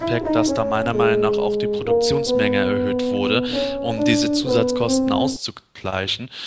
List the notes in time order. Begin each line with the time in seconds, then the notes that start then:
0.00 E4
0.24 D#4
0.47 C#4
0.92 G#3
1.87 A#3
2.26 B3
3.52 C#4
3.97 D4
4.45 B3
4.87 C4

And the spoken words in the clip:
Pack, dass da meiner Meinung nach auch die Produktionsmenge erhöht wurde, um diese Zusatzkosten auszugleichen.